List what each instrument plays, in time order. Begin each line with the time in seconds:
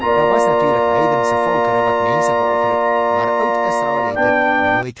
0.00 tuba A#3, trombone F4, horn D5, trumpet A#5
4.15 tuba B3, trombone D4, trumpet G5